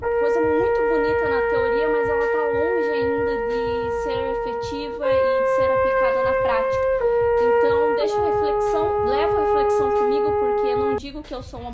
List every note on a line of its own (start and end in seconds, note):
0.02 5.02 A#4
5.02 7.00 C5
7.00 8.00 A#4
8.00 10.98 G#4